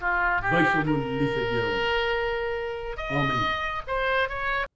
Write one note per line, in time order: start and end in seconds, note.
0.00 0.41 F4
0.41 0.84 G4
0.86 2.97 A#4
2.97 3.82 D#5
3.87 4.28 C5
4.28 4.67 C#5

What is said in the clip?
wys hom hoe lief het jy hom. Amen.